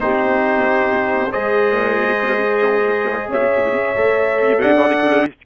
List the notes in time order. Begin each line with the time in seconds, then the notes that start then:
0.00 C4 D#4 G4 C5
1.31 G#3 G#4 C5 D#5
3.28 C#4 C#5 E5
3.95 A3 A4
4.61 D4 D5 F#5